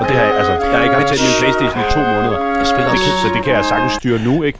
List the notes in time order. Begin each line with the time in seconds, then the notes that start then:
0.00 C4 G#4 D#5 G#5
0.29 F#5
0.58 C#4 C#5 F5
1.16 D#4 F#4 A#4 D#5
1.73 G#3 G#4 C5 F#5
2.30 C#4 C#5 F5
2.86 F#3 F#4 A#5
3.18 F4
3.41 G#3 D#4 C5 G#5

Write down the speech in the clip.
Og det har jeg, altså, jeg har ikke haft tændt min Playstation i to måneder. Jeg spiller Det også... så det kan jeg sagtens styre nu, ikke?